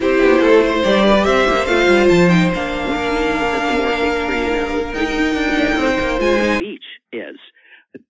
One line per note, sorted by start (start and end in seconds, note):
0.00 0.23 C4
0.00 0.81 E4
0.00 0.42 G4
0.00 0.83 C5
0.23 0.40 B3
0.40 0.82 A3
0.40 0.63 A4
0.63 1.05 C5
0.83 1.26 G3
0.83 1.67 G4
0.83 1.24 D5
1.06 1.26 B4
1.24 1.47 C4
1.24 2.94 C5
1.24 1.65 E5
1.47 1.66 A#3
1.65 1.87 A3
1.65 2.29 F4
1.65 2.07 F5
1.87 2.08 G3
2.09 2.53 F3
2.09 2.29 A5
2.29 2.50 D#4
2.29 2.50 G5
2.54 4.92 A#3
2.54 4.94 D4
2.54 4.93 F5
2.96 5.79 A#4
4.92 5.34 D#4
4.92 6.18 D#4
4.92 6.19 G5
5.34 5.76 D4
5.76 5.97 C4
5.76 6.60 C5
6.00 6.19 A#3
6.18 6.60 G#3
6.18 6.39 F4
6.18 6.60 G#5
6.41 6.60 D#4